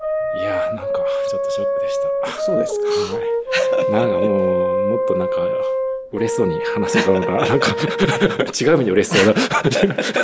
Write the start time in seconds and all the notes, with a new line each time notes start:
0.00 D#5
0.79 C#5
2.35 D#5
2.69 G#4
3.09 A#4
3.45 C5
6.14 A#4